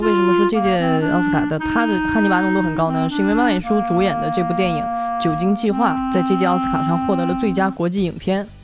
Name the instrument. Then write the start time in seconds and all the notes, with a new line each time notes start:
clarinet
0.00 F4
0.53 A#3
0.79 C4
1.00 D4
1.58 D#4
2.85 C4
3.09 D4
3.62 A#3
5.68 C4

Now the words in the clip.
为什么说这届奥斯卡的他的汉尼拔浓度很高呢？是因为麦叔主演的这部电影《酒精计划》在这届奥斯卡上获得了最佳国际影片。